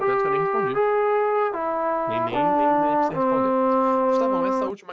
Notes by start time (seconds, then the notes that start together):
0.00 G4
0.74 G#4
1.53 E4
2.33 D4
3.13 C4